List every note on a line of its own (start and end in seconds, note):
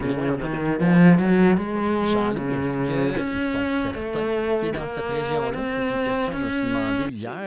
0.00 0.39 C#3
0.41 0.79 D#3
0.79 1.18 F3
1.18 1.57 F#3
1.57 2.35 G#3
2.35 3.14 C#3
3.17 3.94 C#4
3.94 4.73 A3
4.76 5.53 A#3
5.53 6.32 C4
6.32 7.09 C#4